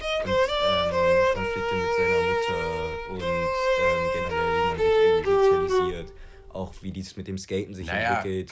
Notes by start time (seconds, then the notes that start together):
0.00 D#5
0.26 C5
0.48 D5
0.91 C5
1.35 A#4
3.20 C5
4.29 A#4
4.77 A4
5.24 G4
5.68 F#4